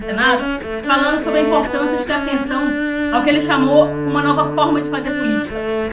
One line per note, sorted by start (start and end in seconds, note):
0.01 0.21 A3
0.21 0.39 B3
0.39 0.59 C#4
0.62 0.83 A3
0.83 1.22 D4
1.22 1.63 A3
1.66 2.07 B3
2.09 2.47 C#4
2.47 3.30 D4
3.32 5.05 D3
5.05 5.46 D4
5.50 5.91 A3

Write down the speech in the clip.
o Senado, falando sobre a importância de ter atenção ao que ele chamou uma nova forma de fazer política.